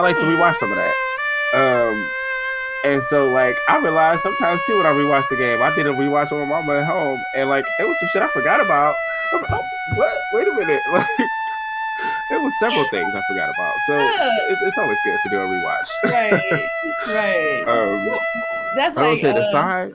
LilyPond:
\new Staff \with { instrumentName = "trumpet" } { \time 4/4 \tempo 4 = 102 ais'4 c''4 d''4 c''4~ | c''4 d''2 cis''4~ | cis''4 d''4 fis''2~ | fis''4 e''4 d''4 e''4 |
fis''2 gis''4 a''4~ | a''2 fis''4 gis''4 | fis''4 gis''4 fis''4 e''4~ | e''4 dis''4 e''2 | }